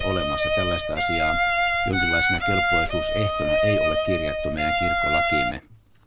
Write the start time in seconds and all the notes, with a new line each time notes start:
0.00 D#5
0.96 F5
1.91 F#5
2.40 F5
2.89 D#5
4.56 F5